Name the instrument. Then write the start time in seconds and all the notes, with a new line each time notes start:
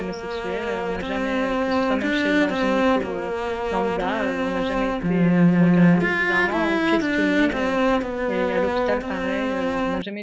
cello
0.00 A#3
1.01 C4
2.01 D4
2.50 C4
3.03 A#3
4.00 C4
5.02 F3
6.01 F4
6.52 E4
7.01 D4
7.52 C4
8.01 B3
9.01 C4